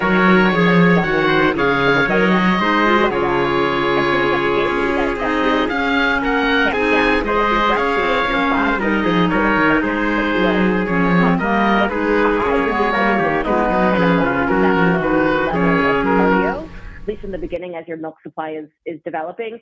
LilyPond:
<<
  \new Staff \with { instrumentName = "oboe" } { \time 4/4 \tempo 4 = 116 cis''2 fis''4 f''4 | dis''2 cis''2~ | cis''2 dis''4 f''4 | fis''4 gis''4 dis''4 f''4~ |
f''4 dis''4 cis''4 c''4~ | c''4 cis''4 dis''4 b'4 | cis''2 b'2 | ais'4 b'4 cis''4 ais'4 | }
  \new Staff \with { instrumentName = "trumpet" } { \time 4/4 ais'4 cis''4. c''8 cis''4~ | cis''4 c''4 gis'2~ | gis'1 | ais'4 gis'4 c''4 cis''4~ |
cis''8 c''8 ais'8 gis'8 ais'4 gis'4~ | gis'2 ais'4 gis'4~ | gis'4 ais'8 g'8 dis'4 gis'8 f'8 | fis'2 gis'4. fis'8 | }
  \new Staff \with { instrumentName = "clarinet" } { \time 4/4 fis'4 gis'4 fis'4 gis'4 | ais'8 fis'8 dis'8 f'16 fis'16 f'2~ | f'2 dis'4 cis'4~ | cis'4 dis'4 gis'2 |
cis'4 dis'2.~ | dis'4 cis'8 c'8 ais4 dis'4 | cis'8 b8 ais4 b4 cis'4~ | cis'4 dis'4 cis'2 | }
  \new Staff \with { instrumentName = "cello" } { \time 4/4 fis4 f4 dis4 cis4 | fis4 gis4 cis2~ | cis4 cis'4 c'4 cis'4 | ais4 c'4 gis4 cis'8 c'8 |
ais8 gis8 g8 f8 g8 dis8 gis4 | fis4 f4 g4 gis4 | ais8 gis8 g8 dis8 gis8 fis8 f8 cis8 | fis8 f8 dis4 f8 cis8 fis4 | }
>>